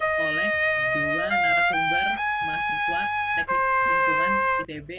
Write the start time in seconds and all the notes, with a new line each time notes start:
0.00 D#5
1.29 F5
1.73 G5
2.16 G#5
3.47 C5